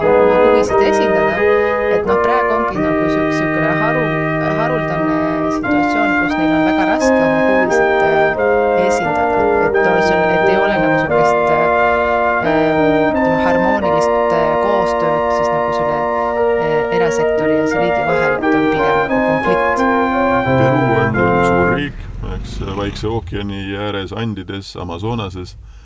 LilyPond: <<
  \new Staff \with { instrumentName = "trumpet" } { \time 4/4 \tempo 4 = 88 gis'4 dis''2 d''4 | dis''1~ | dis''16 f''4 g''4 gis''4 g''8.~ | g''16 f''2 g''4.~ g''16~ |
g''16 f''2 g''4 a''8.~ | a''16 ais''2.~ ais''8.~ | ais''2 f''4 g''4 | gis''4 g''2 f''4 | }
  \new Staff \with { instrumentName = "horn" } { \time 4/4 dis'4 ais'4 b'4 ais'4~ | ais'1~ | ais'2~ ais'16 c''4 g'8.~ | g'16 c''4 ais'2~ ais'8 c''16~ |
c''16 d''2 ais'4 c''8.~ | c''16 d''2.~ d''8.~ | d''4 cis''16 dis''8. d''8 c''8 ais'4 | c''8 cis''8 ais'8 cis''8 c''8 ais'8 a'4 | }
  \new Staff \with { instrumentName = "trombone" } { \time 4/4 b4 dis'4 gis'4 f'4 | g'1~ | g'16 f'4 dis'2~ dis'8.~ | dis'4~ dis'16 d'4 dis'4.~ dis'16~ |
dis'16 f'2 dis'4.~ dis'16~ | dis'16 f'2.~ f'8. | ais'2~ ais'8 gis'8 g'8 f'8 | dis'8 f'4. e'4 c'4 | }
  \new Staff \with { instrumentName = "tuba" } { \time 4/4 gis4 g4 gis4 ais4 | dis2.~ dis16 dis'8.~ | dis'16 d'4 dis'4 c'4 ais8.~ | ais16 gis4 ais8 gis8 g8 f8 g8 dis16~ |
dis16 ais2 dis'8 d'8 c'8.~ | c'16 ais2.~ ais8.~ | ais4. dis'8 ais4 dis'8 cis'8 | c'8 ais8 c'4 c4 f4 | }
>>